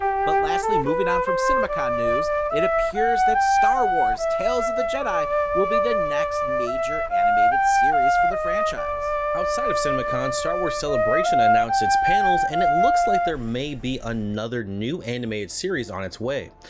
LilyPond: \new Staff \with { instrumentName = "flute" } { \time 4/4 \tempo 4 = 144 g'4. a'8 b'4 c''4 | d''2 e''4 fis''4 | g''4 fis''4 e''2 | d''1 |
e''4 f''4 g''4 f''4 | dis''4 d''2.~ | d''2 dis''4 f''4 | g''2 f''2 | }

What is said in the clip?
But lastly, moving on from CinemaCon news, it appears that Star Wars Tales of the Jedi will be the next major animated series for the franchise. Outside of CinemaCon, Star Wars Celebration announced its panels, and it looks like there may be another new animated series on its way.